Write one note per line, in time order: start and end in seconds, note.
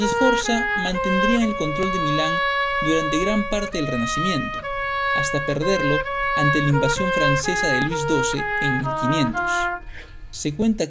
0.00 0.43 A#4
0.43 0.90 G#4
0.93 1.40 C5
1.40 3.72 C#5
3.72 4.62 D#5
4.62 5.55 C#5
5.61 6.04 C5
6.04 6.72 C#5
6.72 6.96 A#4
6.96 7.42 C5
7.43 7.90 G#4
7.90 8.36 A#4
8.36 8.83 G#4
8.83 9.29 D#4
9.33 9.79 F4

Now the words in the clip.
Sforza mantendrían el control de Milán durante gran parte del Renacimiento, hasta perderlo ante la invasión francesa de Luis XII en 1500. Se cuenta